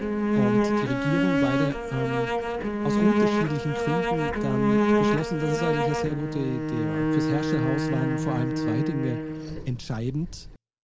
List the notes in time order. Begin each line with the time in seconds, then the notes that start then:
0.00 G#3
0.86 C#4
1.71 A#3
2.63 G#3
3.46 A#3
4.34 G#3
5.18 A#3
6.08 D#3